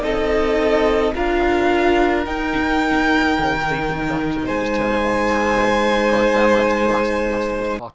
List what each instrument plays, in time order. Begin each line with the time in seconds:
0.00 cello C4, viola D#4, violin A4 D#5
1.14 cello D4, viola F4, violin A#4 F5
2.25 viola D#4, cello D#4, violin G5
3.37 cello D#3
4.45 cello G#3, violin C5 G#5